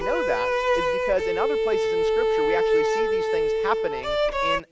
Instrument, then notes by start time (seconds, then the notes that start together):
violin
0.00 B4
1.18 A4
4.02 D5
4.32 C#5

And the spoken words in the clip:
know that is because in other places in Scripture, we actually see these things happening in